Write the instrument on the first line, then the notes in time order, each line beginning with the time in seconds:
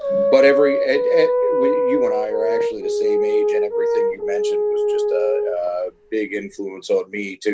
horn
0.00 C#5
0.91 B4
2.29 A#4
2.80 G#4
3.70 A#4
4.19 G#4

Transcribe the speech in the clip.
But every it, it, you and I are actually the same age, and everything you mentioned was just a, a, big influence on me too.